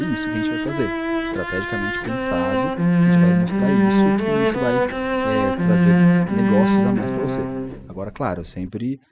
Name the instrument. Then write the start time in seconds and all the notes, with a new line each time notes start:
cello
0.00 D#4
0.68 E4
1.35 F4
2.07 C4
2.77 F3
3.50 G3
4.19 A3
4.53 B3
4.91 C4
5.57 F3
6.27 G3
6.99 C3